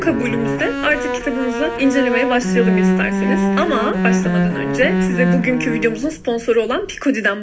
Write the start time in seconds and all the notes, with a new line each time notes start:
0.00 C#3
0.61 C#4
0.92 B3
1.20 A#3
1.81 B3
2.43 F#3
3.01 G3
3.64 G#3
3.93 F#3
4.24 F3
4.50 C#3
4.82 F#3
5.12 F3
5.43 D#3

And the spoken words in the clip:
kabulümüzle artık kitabımızı incelemeye başlayalım isterseniz. Ama başlamadan önce size bugünkü videomuzun sponsoru olan Picodi'den